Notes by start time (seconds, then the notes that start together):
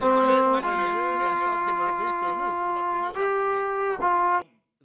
0.00 C4
0.62 F4
3.14 G4
4.01 F4